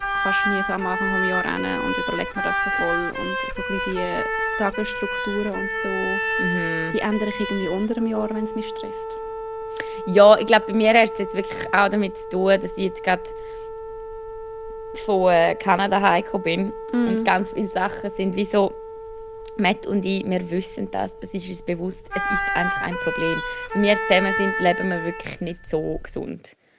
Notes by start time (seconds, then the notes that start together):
0.00 G4
0.79 A4
1.55 B4
2.34 G4
3.14 C5
3.55 B4
3.94 A4
4.73 B4
5.52 A4
7.10 B4
7.88 A4
22.10 G4
22.90 B4
23.69 A4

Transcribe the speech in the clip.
fast nie so am Anfang des Jahres hin und überlege mir das so voll und so ein bisschen die Tagesstrukturen und so, Mhm. die ändere ich irgendwie unter dem Jahr, wenn es mich stresst. Ja, ich glaube, bei mir hat es jetzt wirklich auch damit zu tun, dass ich jetzt gerade von äh, Kanada heimgekommen bin und ganz viele Sachen sind wie so, Matt und ich, wir wissen das, das ist uns bewusst, es ist einfach ein Problem. Wenn wir zusammen sind, leben wir wirklich nicht so gesund.